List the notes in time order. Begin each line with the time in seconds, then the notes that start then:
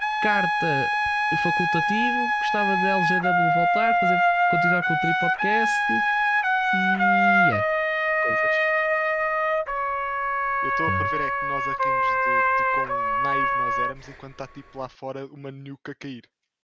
0.00 G#5
3.22 F5
4.82 F#5
5.38 G#5
6.43 F#5
6.98 F5
7.51 D#5
9.66 C#5
11.79 C5
12.88 C#5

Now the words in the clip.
carta facultativo. Gostava da LGW voltar, fazer, continuar com o Tri Podcast. E é. coisas. Eu estou a Pronto. prever é que nós a rimos de, de quão naive nós éramos enquanto está tipo lá fora uma nuca a cair.